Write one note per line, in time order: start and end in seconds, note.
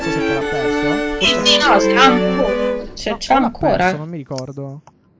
0.00 0.41 C#4
0.00 0.40 E4
0.00 1.25 A4
0.00 0.19 A5
0.19 0.40 G5
0.40 1.21 D4
0.40 1.22 D4
0.40 1.22 F#5
1.22 1.63 G#3
1.22 1.62 B3
1.22 1.65 B4
1.22 1.42 E5
1.44 1.64 D5
1.62 1.82 A3
1.62 2.03 E4
1.62 2.44 A4
1.62 2.05 C5
1.82 2.03 G3
2.03 2.43 F#3
2.03 2.24 D4
2.03 2.86 D5
2.24 2.44 C4
2.44 2.86 G#3
2.44 2.85 B3
2.44 2.85 B4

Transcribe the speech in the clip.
so se poi l'ha perso. Sì, Forse sì, no, ce l'ha ancora. Ce, no, ce l'ha ancora. perso, non mi ricordo.